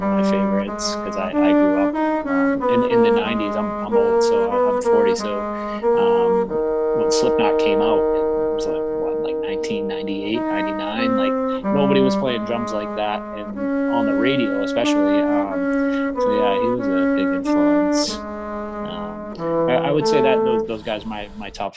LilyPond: \new Staff \with { instrumentName = "bassoon" } { \time 4/4 \tempo 4 = 93 g4 gis4 d'4 dis'8 cis'8 | b8 ais8 gis4 ais4 b8 ais8 | gis4 ais4 dis2~ | dis1 |
dis'4 c'4 g4 gis4~ | gis4 cis'2 d'4 | cis'4 b4 cis'4 d'4 | gis2 e4 a4 | }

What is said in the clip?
of my favorites because I I grew up um, in in the '90s. I'm I'm old, so I, I'm 40. So um, when Slipknot came out, it was like what, like 1998, 99. Like nobody was playing drums like that, and on the radio especially. Um, so yeah, he was a big influence. Um, I, I would say that those those guys my my top